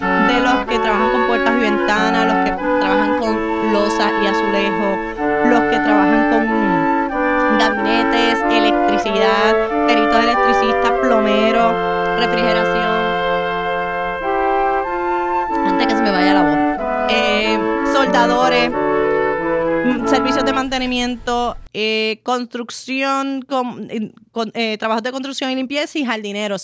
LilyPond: <<
  \new Staff \with { instrumentName = "flute" } { \time 4/4 \tempo 4 = 93 fis''4 a''4 gis''4 fis''4 | gis''4 a''2. | fis''4. g''8 a''4 g''4~ | g''4 f''4 e''4 f''4 |
g''8 f''8 e''4 f''2~ | f''2 g''4 a''4~ | a''8 g''8 fis''4 e''8 d''8 cis''4 | d''4 cis''8 b'4. a'4 | }
  \new Staff \with { instrumentName = "oboe" } { \time 4/4 a'8 b'8 cis''4.~ cis''16 b'16 a'4 | b'4 cis''2. | a'2. d''4 | a'4. b'8 cis''4 d''4~ |
d''4 c''2.~ | c''1 | a'2 b'4 a'4~ | a'8 gis'8 a'4. gis'8 e'4 | }
  \new Staff \with { instrumentName = "clarinet" } { \time 4/4 cis'4 fis'4. f'8 cis'4 | d'4 e'2. | d'2 e'4 d'4 | e'4 f'4 a'2 |
g'2 a'2~ | a'2 g'4 f'4 | e'4 d'4 b4 e'4 | d'8 e'8 fis'4 e'8. d'16 cis'4 | }
  \new Staff \with { instrumentName = "bassoon" } { \time 4/4 fis8 gis8 a8 b8 cis'4 fis4 | b4 a2. | d4 d'4 cis'4 b4 | cis'4 d'4 a4 d'4 |
b4 c'4 f2~ | f2 e'4 f'4 | cis'4 d'4 gis4 a8 cis'8 | fis8 e8 d4 e4 a,4 | }
>>